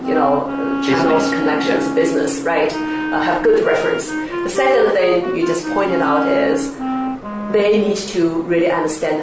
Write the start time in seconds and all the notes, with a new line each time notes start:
0.00 C4
0.43 C#4
2.69 D#4
3.61 A#4
4.04 D#4
4.28 F4
4.52 G4
4.95 G#4
5.19 F#4
5.39 F4
5.60 D#4
5.85 C#4
6.75 C4
7.19 G#3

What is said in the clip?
you know, channels, business. connections, yeah. business, right? Uh, have good reference. The second thing you just pointed out is they need to really understand